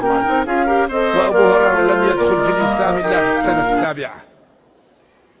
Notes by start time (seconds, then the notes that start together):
0.00 A#3 C#4 A#4 G5
0.23 C4 D#4
0.45 C#4 F4 G#4 F5
0.65 G4 A#4
0.88 C4 A4 C5 D#5
1.29 A#3 F4 A#4 D5
1.71 A3 F4 C5
2.16 A#3 A#4 D5
2.37 G#3
2.56 G3 A#3 D#5
2.82 F3
3.02 D#3 D#4 G4
3.34 F5
3.41 A#2 A#4
3.66 D4
3.76 G#4